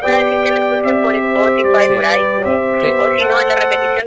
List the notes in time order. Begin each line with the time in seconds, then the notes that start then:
0.00 B3 G4 D5 G5
0.83 C4 E5
1.21 C5
1.63 G3 D5
2.05 B4
2.43 C4 C5 E5
2.82 B3
3.19 A3 A4 F#5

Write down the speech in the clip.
voy a decir que lo escuchen por Spotify, Sí. por iTunes, Sí. o si no, en la repetición